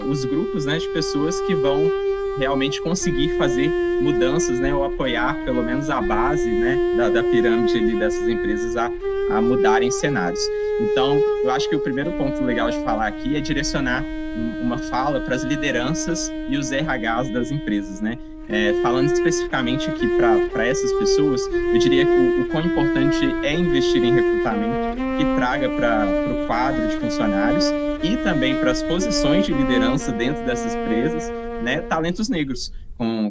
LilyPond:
\new Staff \with { instrumentName = "viola" } { \time 4/4 \tempo 4 = 60 g'2. f'4~ | f'4 dis'4 f'2~ | f'4 g'4 gis'2 | d'4 dis'2.~ |
dis'2~ dis'8 f'4 dis'8 | f'8 g'4 f'4 e'4 f'8~ | f'8 ais8 c'8 d'4 dis'8 d'4 | dis'4 d'8 c'8 ais2 | }